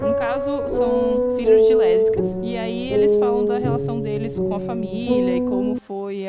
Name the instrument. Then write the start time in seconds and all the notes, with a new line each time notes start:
tuba
0.00 C#4
0.73 B3
1.43 A3
2.16 F#3
2.89 G#3
3.63 C#3
4.35 F#3
5.06 B3